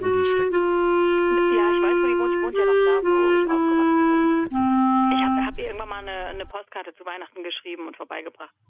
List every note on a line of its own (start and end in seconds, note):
0.00 0.50 F#4
0.50 2.50 F4
2.52 3.02 G4
3.02 3.46 F4
3.46 4.46 E4
4.50 5.50 C4